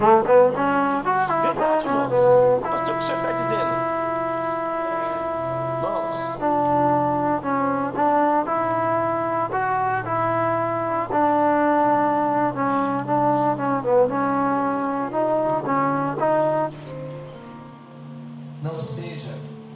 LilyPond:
\new Staff \with { instrumentName = "trombone" } { \time 4/4 \tempo 4 = 115 a8 b8 cis'4 fis'8 e'8 dis'8 cis'8 | b4 e'2.~ | e'1~ | e'16 d'2 cis'4 d'8.~ |
d'16 e'2 fis'4 e'8.~ | e'4~ e'16 d'2~ d'8. | cis'4 d'4 cis'8 b8 cis'4~ | cis'4 dis'4 cis'4 dis'4 | }